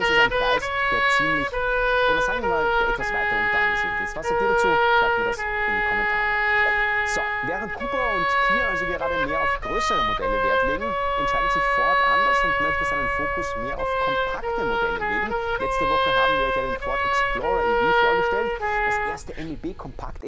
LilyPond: \new Staff \with { instrumentName = "oboe" } { \time 4/4 \tempo 4 = 100 ais'8 b'8 cis''4. b'4. | ais'4 gis'2 ais'4~ | ais'4 gis'2.~ | gis'4 cis''2 c''8 cis''8 |
dis''4 c''4 cis''2~ | cis''2. c''4 | ais'4 gis'8 ais'8 c''2 | cis''4 ais'2 gis'4 | }